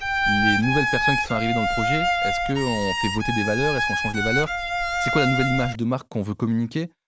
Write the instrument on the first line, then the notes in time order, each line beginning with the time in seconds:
violin
0.00 G5
0.62 G#5
1.29 F5
2.55 A#5
3.20 G#5
4.13 F#5
4.46 F5